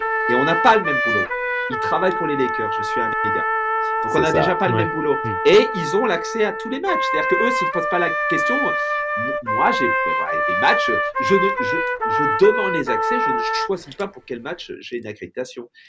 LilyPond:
\new Staff \with { instrumentName = "trumpet" } { \time 4/4 \tempo 4 = 140 a'2 d''4 b'4 | a'1~ | a'1~ | a'1 |
c''2 d''2~ | d''2 c''2 | d''2 c''4 b'4 | a'4 b'4 a'2 | }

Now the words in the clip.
Et on n'a pas le même boulot. Ils travaillent pour les Lakers. Je suis un média. Donc on n'a déjà pas le même boulot. Hmm. Et ils ont l'accès à tous les matchs. C'est-à-dire qu'eux ne se posent pas la question. Moi, j'ai ben, des matchs, je, ne, je, je demande les accès, je ne choisis pas pour quel match j'ai une accréditation.